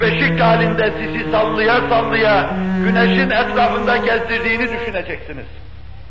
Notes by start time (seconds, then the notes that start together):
0.00 E3
0.83 D#3
1.64 C#3
2.49 F#3
3.29 G#3
4.12 A#3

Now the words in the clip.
beşik halinde sizi sallaya sallaya güneşin etrafında gezdirdiğini düşüneceksiniz.